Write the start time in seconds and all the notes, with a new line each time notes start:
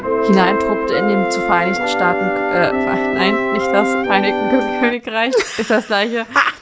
0.00 A3 C4 E4 C5
0.89 F4 F5
1.76 B3 D4 G4
2.70 C4 E5
3.18 C4
3.60 F5
4.03 B3 D4 G5